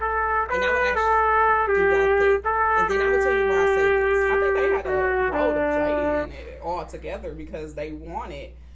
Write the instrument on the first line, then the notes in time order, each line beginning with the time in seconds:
trumpet
0.00 A4
0.49 B4
0.95 A4
1.68 G4
2.44 A4
2.89 G4
4.85 F#4
5.32 D4